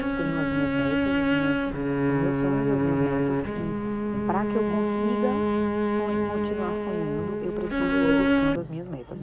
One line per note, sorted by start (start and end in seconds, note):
0.00 1.71 C#4
1.73 3.44 C#3
3.45 7.71 G#3
7.71 8.56 C#4